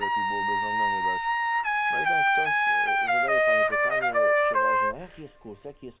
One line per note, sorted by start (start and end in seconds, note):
0.00 1.64 A#5
1.64 2.05 G#5
2.05 2.45 G5
2.45 2.87 G#5
2.87 3.08 G5
3.08 3.27 F5
3.27 3.69 D#5
3.71 3.90 D5
3.90 4.00 D#5
4.01 4.12 F5
4.13 4.54 D5
4.54 4.95 C5